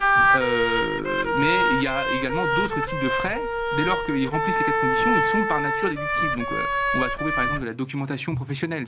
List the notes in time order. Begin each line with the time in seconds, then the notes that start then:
0.00 G4
0.39 A#4
1.04 C5
1.24 A#4
1.84 C5
2.28 A#4
2.69 A4
2.87 C5
3.32 A#4
4.31 A4
5.95 D5
6.38 C#5
7.17 D5